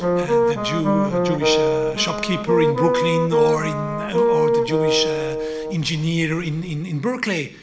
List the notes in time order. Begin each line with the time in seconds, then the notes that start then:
0.00 F3
0.26 A#3
0.55 G#3
0.83 G3
1.10 F3
1.39 D#3
1.94 G#3
2.46 A#3
2.73 B3
3.30 A#3
3.59 G#3
4.12 A#3
4.67 D#3